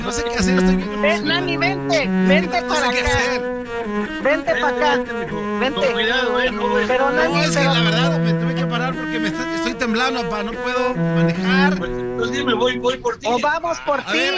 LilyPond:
\new Staff \with { instrumentName = "cello" } { \time 4/4 \tempo 4 = 148 ais4 fis4 gis4 cis4~ | cis4 fis4 b2~ | b4 ais8 gis8 dis'8 cis'8 b4~ | b8 ais8 gis4 ais4 b4 |
gis4 b4 e2~ | e2 dis'4 e'4 | ais2 b4 e4 | fis4 b,2. | }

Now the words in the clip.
No sé qué hacer, estoy bien Nani, vente, vente para no sé acá. Qué hacer. Vente, para acá. Vente, mijo. Vente. Con cuidado, eh. No, pero Nani, no, es que la verdad me tuve que parar porque me estoy temblando, papá. No puedo manejar. Pues entonces dime, voy, voy por ti. O vamos por ti.